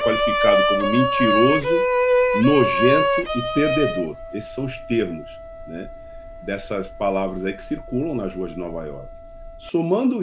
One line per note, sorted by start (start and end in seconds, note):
0.00 0.80 D5
0.80 1.61 C#5
1.63 2.43 B4
2.43 3.24 C#5
3.26 4.06 D#5
4.06 9.69 E5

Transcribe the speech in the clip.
qualificado como mentiroso, nojento e perdedor. Esses são os termos né, dessas palavras aí que circulam nas ruas de Nova York. Somando